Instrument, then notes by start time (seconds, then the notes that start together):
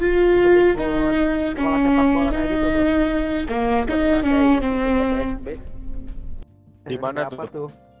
viola
0.00 F4
0.78 D#4
1.57 C#4
2.31 D#4
3.49 A#3
3.88 D#4
4.23 C#4
4.60 C4